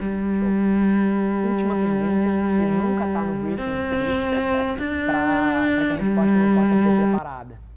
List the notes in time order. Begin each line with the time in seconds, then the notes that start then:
0.00 G3
3.57 C4
4.78 D4
5.99 G3